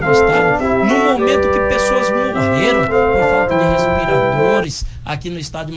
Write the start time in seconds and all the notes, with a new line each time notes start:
0.00 A3 C4 A4 F5
0.32 B3 D4
0.59 C4 E4 G4 E5
0.88 F#4 A4
1.15 G3 G4 B4 D5
2.33 C4 C5 E5
2.60 B4
2.88 A3 C4 C5 F5
3.19 D4
3.47 E3 E4 G5
3.78 F3
4.07 G3 B4
4.35 A3 C5